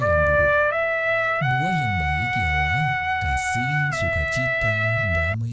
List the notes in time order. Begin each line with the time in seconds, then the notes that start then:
0.00 D5
0.71 E5
1.41 F#5
3.91 E5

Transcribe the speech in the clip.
yang buruk. Buah yang baik ialah kasih, sukacita, damai